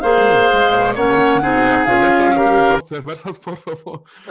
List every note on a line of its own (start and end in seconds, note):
0.00 0.49 A#3
0.00 0.95 G#4
0.00 0.94 C5
0.00 0.92 F5
0.52 0.95 G#3
0.94 1.42 A#3
0.94 1.42 C#4
0.94 1.41 C#5
0.94 1.85 F#5
1.42 1.86 C4
1.42 1.87 D#4
1.42 2.34 G#4
1.85 2.78 C#4
1.85 2.33 F4
1.85 2.77 F5
2.35 2.81 G4
2.35 2.81 A#4